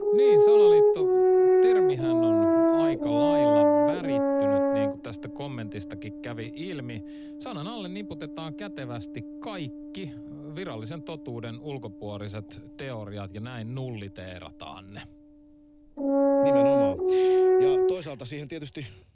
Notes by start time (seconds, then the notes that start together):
0.00 G#4
0.95 F#4
1.97 E4
2.99 D4
4.00 C#4
4.96 D4
15.97 C#4
16.98 F#4